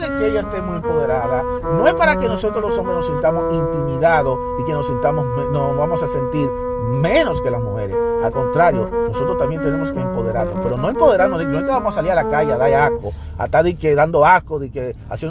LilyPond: \new Staff \with { instrumentName = "bassoon" } { \time 4/4 \tempo 4 = 148 cis'4 gis4 ais4 b4 | e4 fis4 gis8 ais8 b4 | e2 b2~ | b1~ |
b2.~ b8 ais8~ | ais8 b4 fis8 ais8 b4 cis'8~ | cis'8 fis4 f8 fis8 gis8 ais8 c'8 | cis'4 gis4 a4 ais4 | }